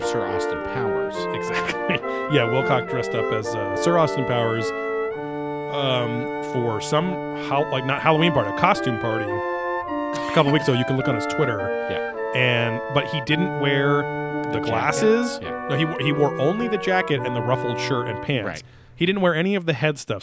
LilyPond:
<<
  \new Staff \with { instrumentName = "trumpet" } { \time 4/4 \tempo 4 = 105 ais'2 c''4 d''8 e''8 | f''4 e''4 d''4 e''4~ | e''4 fis''2.~ | fis''4~ fis''16 a''2 g''8.~ |
g''16 a''4 ais''4 a''8 g''8 f''8.~ | f''16 g''4 a''2 fis''8.~ | fis''2. d''4 | cis''2 b'2 | }
  \new Staff \with { instrumentName = "horn" } { \time 4/4 f'4 g'4 a'4 f'8 g'8 | a'4 g'4 f'4 ais'4 | a'1~ | a'2~ a'16 d''4. c''16~ |
c''4~ c''16 d''4 e''4 d''8.~ | d''4~ d''16 cis''2 a'8.~ | a'2 cis''4 b'4~ | b'4 ais'4 fis'2 | }
  \new Staff \with { instrumentName = "trombone" } { \time 4/4 d'4. dis'4 f'8 d'8 c'8~ | c'8 a8 ais8 c'8 d'2 | cis'4 d'2.~ | d'4~ d'16 e'4 f'4 g'8.~ |
g'16 f'2 e'4 a'8.~ | a'16 ais'4 e'2 d'8.~ | d'2 cis'4 fis'4 | g'4 fis'8 e'8 d'2 | }
  \new Staff \with { instrumentName = "tuba" } { \time 4/4 ais8 a8 g4 f4 ais4 | a8 f8 g8 a8 ais8 a8 g4 | a4 d2.~ | d16 d'4 cis'4 d'4 e'8.~ |
e'16 f'4 d'4 cis'4 d'8.~ | d'16 ais4 a2 d8.~ | d4 d'4 ais4 b4 | e4 fis4 b,2 | }
>>